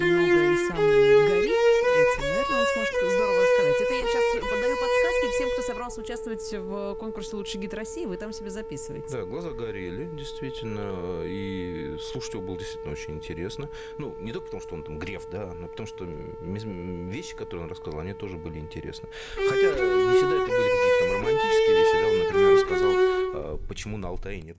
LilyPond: \new Staff \with { instrumentName = "violin" } { \time 4/4 \tempo 4 = 82 f'4 gis'4 ais'8 b'8 cis''4 | b'4. ais'8 b'2 | a'1~ | a'1~ |
a'1~ | a'1~ | a'2~ a'8 g'8 fis'4 | b'4 a'4. g'8 fis'4 | }